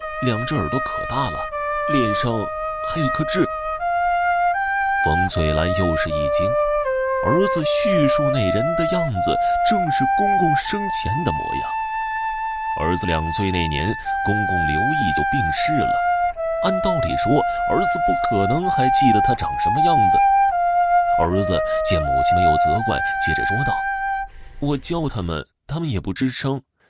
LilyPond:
\new Staff \with { instrumentName = "flute" } { \time 4/4 \tempo 4 = 79 dis''2 d''4 dis''4~ | dis''4 f''4 g''4 dis''4 | d''4 c''4 d''4 e''4 | f''4 g''4 a''2~ |
a''2~ a''8 g''4.~ | g''8 f''4 e''4 f''4.~ | f''8 g''4 gis''8 g''4 f''4 | dis''4 f''4 g''2 | }